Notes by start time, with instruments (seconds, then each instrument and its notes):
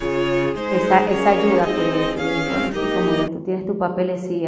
0.00 cello C#3, viola F4, violin G#4 C#5
0.55 cello G#3, viola D#4, violin C5
1.09 cello A#3, viola C#4, violin C#5
1.62 cello C4, viola D#4, violin D#5
2.16 cello C#4, viola C#4, violin F5
2.45 viola C4
2.71 viola A#3, cello D#4, violin G4 D#5